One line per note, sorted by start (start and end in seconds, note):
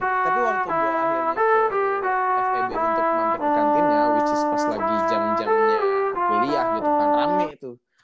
0.01 0.68 F#4
0.68 1.36 E4
1.36 1.70 A4
1.70 2.02 G4
2.02 2.71 F#4
2.74 3.40 E4
3.40 4.76 D4
4.78 5.46 E4
5.46 5.80 A4
5.80 6.14 G4
6.14 6.48 F4
6.48 6.80 E4
6.80 7.48 D4